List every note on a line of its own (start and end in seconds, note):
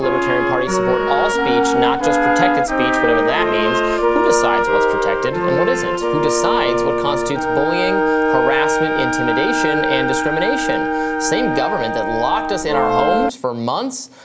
0.00 0.66 C#3
0.00 0.65 F4
0.00 0.66 G#4
0.00 1.34 C#5
0.65 0.98 F#3
0.65 1.32 F#4
0.65 1.99 A#4
0.98 1.31 G#3
1.32 1.98 A#3
1.32 1.98 C#4
1.32 2.01 F#5
1.98 2.64 B3
1.98 2.64 D4
1.98 2.66 G#4
1.98 2.67 F5
2.64 3.00 C4
2.64 3.30 D#4
2.64 3.34 G4
2.64 3.97 D#5
3.00 3.33 A#3
3.33 3.99 A3
3.33 4.65 F4
3.33 4.01 C5
3.97 4.66 A#3
3.97 5.31 A#4
3.97 4.63 D5
4.65 5.33 D#3
4.65 5.30 G4
4.65 5.99 C5
5.30 6.00 F3
5.30 7.30 F4
5.30 5.98 A4
5.99 6.64 A#3
5.99 12.66 A#4
5.99 7.32 D5
6.64 7.31 A#2
7.32 11.33 D#3
7.32 13.29 D#4
7.32 12.67 G5
11.33 12.66 D#4
12.66 13.29 A3
12.66 13.29 C5
12.66 13.29 F5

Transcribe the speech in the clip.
Libertarian Party support all speech, not just protected speech, whatever that means. Who decides what's protected and what isn't? Who decides what constitutes bullying, harassment, intimidation, and discrimination? Same government that locked us in our homes for months?